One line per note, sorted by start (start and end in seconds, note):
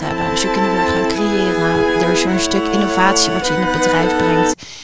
0.00 1.14 C4
0.00 3.40 E4
0.00 1.16 A4
0.00 1.14 A5
1.14 2.27 B3
1.14 2.29 G#4
1.14 2.28 G#5
2.28 3.41 A3
2.28 3.42 C#5
2.28 4.54 F#5
3.41 4.54 B3
3.41 4.54 D#4
3.41 3.97 B4
3.97 4.54 A4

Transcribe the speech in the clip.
hebben. Ze kunnen weer gaan creëren. Er is weer een stuk innovatie wat je in het bedrijf brengt.